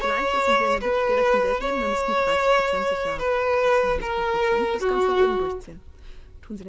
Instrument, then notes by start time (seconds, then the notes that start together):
violin
0.00 C#5
0.80 B4
1.60 C#5
3.18 B4
4.01 A#4
4.79 F#4